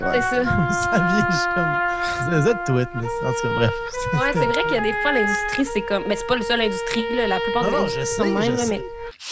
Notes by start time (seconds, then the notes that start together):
0.00 F#4
0.43 F4
3.03 A#4
3.92 B4
4.34 A#4
4.76 G#4
5.64 A#4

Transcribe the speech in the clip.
an, ouais. C'est ça. Vous le saviez, je suis comme c'est un tweet là. En tout cas bref. Ouais, c'est vrai qu'il y a des fois, l'industrie, c'est comme. Mais c'est pas le seul industrie, là. La plupart Non, des non, je sont sais, de même, je là, sais.